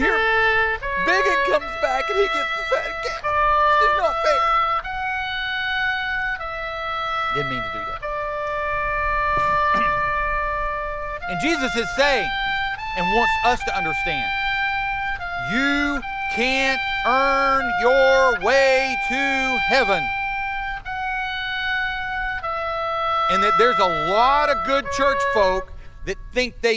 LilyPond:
\new Staff \with { instrumentName = "oboe" } { \time 4/4 \tempo 4 = 75 a'4 cis''4 e''2 | d''4 e''4 fis''2 | e''2 d''2~ | d''2 f''4 g''4 |
a''4 g''2 f''4 | g''2 f''4 g''4~ | g''2 fis''2 | e''2. cis''4 | }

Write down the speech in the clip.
here, Biggin comes back and he gets the fat calf. It's just not fair. Didn't mean to do that. and Jesus is saying, and wants us to understand, you can't earn your way to heaven. And that there's a lot of good church folk that think they